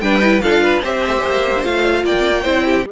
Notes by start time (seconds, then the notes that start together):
0.00 G3 D4 B4 G5
0.21 E4
0.40 D4 F4 A4 F5
0.62 B4
0.82 C4 G4 C5 E5
1.23 A#3
1.62 A3 F4 F5
2.04 A#3 D5 G5
2.43 C4 E4 C5
2.65 G4